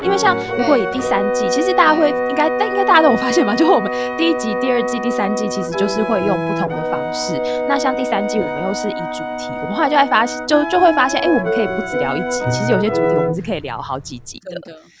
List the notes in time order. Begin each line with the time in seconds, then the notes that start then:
0.00 F#3 C#4 A#4 F#5
0.48 A#3 F#4 C#5
0.97 B3 B4 D#5
5.71 G3 E4 G#5
5.95 F#3
6.21 E3
6.69 B3 D#4 F#5
10.48 E4 G#5
10.74 D#4
10.93 C#4 C#5
11.22 B3
11.43 A3 F#5
11.67 F#3
11.90 B3 B4
12.39 B2 D#4
12.66 A4
12.84 B3 G#4 E5
12.91 E3